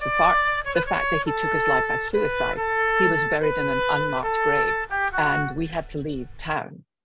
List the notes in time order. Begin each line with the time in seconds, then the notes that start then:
0.00 D5
0.64 C#5
0.74 B4
0.86 C#5
1.26 A4
2.13 B4
2.56 A4
3.41 B4
4.22 A4
4.90 G4
5.12 F#4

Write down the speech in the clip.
The, far, the fact that he took his life by suicide, he was buried in an unmarked grave, and we had to leave town.